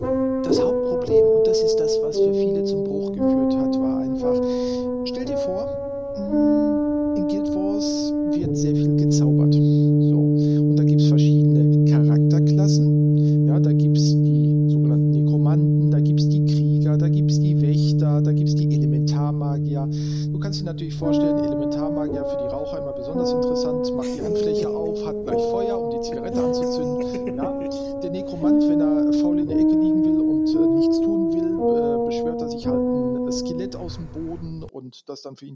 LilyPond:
\new Staff \with { instrumentName = "tuba" } { \time 4/4 \tempo 4 = 57 c'8 b8 a4 g4 c'4 | b4 cis'4 d'2 | d1~ | d1~ |
d1 | d'4 cis'4 b4 gis4 | ais4 b4 cis'4 d'4 | dis'4 e'4 ais4 b4 | }